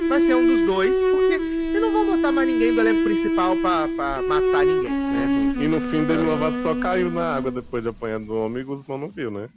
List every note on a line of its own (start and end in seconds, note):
0.00 0.69 E4
0.71 1.38 F#4
1.38 4.13 E4
4.16 4.85 F#4
4.86 5.54 C#4
5.54 7.61 B3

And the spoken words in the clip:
Vai ser um dos dois, porque eles não vão botar mais ninguém do elenco principal pra, pra matar ninguém, né? Uhum. E no fim, Demi uhum. Lovato só caiu na água depois de apanhar do homem e Guzmão não viu, né?